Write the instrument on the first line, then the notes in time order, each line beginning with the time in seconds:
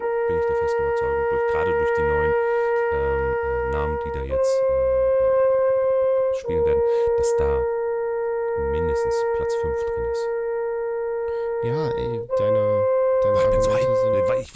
horn
0.00 A#4
4.29 C5
6.43 A#4
12.29 C5